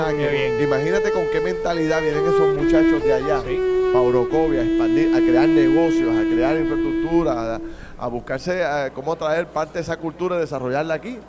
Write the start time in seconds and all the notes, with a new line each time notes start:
0.00 A4
1.73 A#4
2.14 G4
2.60 E4
3.00 A4
3.21 G4
3.45 F#4
4.30 E4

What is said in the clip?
sea, que Qué bien. Imagínate con qué mentalidad vienen esos muchachos de allá. Sí. Para Orocovia, a expandir, a crear negocios, a crear infraestructura, a, a buscarse a cómo traer parte de esa cultura y desarrollarla aquí.